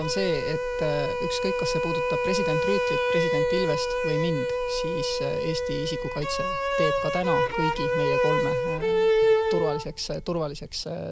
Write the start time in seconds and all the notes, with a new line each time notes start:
0.00 B4
6.22 C#5
7.23 B4
7.51 A#4
7.76 B4
8.80 A4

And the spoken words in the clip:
on see, et äh, ükskõik, kas see puudutab president Rüütlit, president Ilvest või mind, siis Eesti isikukaitse teeb ka täna kõigi meie kolme turvaliseks, turvaliseks,